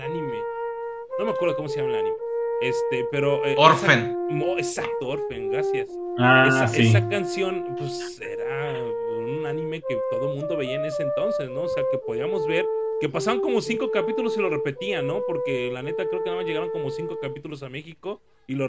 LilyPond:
\new Staff \with { instrumentName = "horn" } { \time 4/4 \tempo 4 = 110 ais'2 c''4 a'4 | ais'4.~ ais'16 a'4 f'4~ f'16~ | f'8. ais'8 gis'8 g'4 f'4~ f'16~ | f'2. ais'4~ |
ais'2 c''4 d''8 dis''8 | d''4 c''4 a'2 | g'4 a'2 b'4~ | b'4 a'2. | }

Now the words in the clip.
anime. No me acuerdo cómo se llama el anime. Este, pero. eh, Orphan. esa- exacto, Orphan, gracias. Ah, esa, sí. esa canción, pues era un anime que todo mundo veía en ese entonces, ¿no? O sea, que podíamos ver que pasaban como cinco capítulos y lo repetían, ¿no? Porque la neta creo que nada más llegaron como cinco capítulos a México y lo